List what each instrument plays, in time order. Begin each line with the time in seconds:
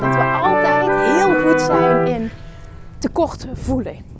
0.00 tuba C3, trombone E4, oboe G4, trumpet C5
0.41 tuba F#3, trombone D4, oboe A4, trumpet D5
0.83 tuba G3, oboe G4, trumpet B4
1.24 tuba D#3, oboe F#4
1.31 trombone B3
1.67 tuba E3, oboe E4, trumpet G4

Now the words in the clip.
Dat we altijd heel goed zijn in tekort voelen.